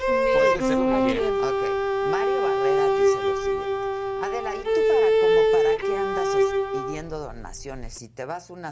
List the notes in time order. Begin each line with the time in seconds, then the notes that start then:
0.00 C5
0.59 C4
1.18 G4
4.64 A4
5.81 G4